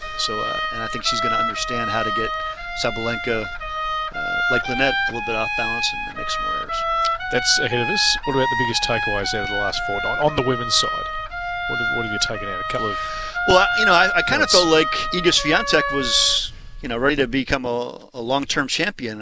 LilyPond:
\new Staff \with { instrumentName = "oboe" } { \time 4/4 \tempo 4 = 117 dis''2 e''4 dis''4~ | dis''4 f''2 dis''4 | f''4 g''4 gis''2 | dis''4 e''4 fis''4 gis''4 |
ais''4 gis''4 fis''4 f''4 | dis''2 f''2 | dis''2 f''2 | dis''2 cis''2 | }